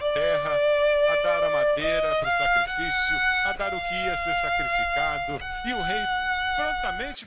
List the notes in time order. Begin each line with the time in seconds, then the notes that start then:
0.00 D5
1.81 D#5
2.24 F5
2.67 F#5
3.59 F5
5.40 F#5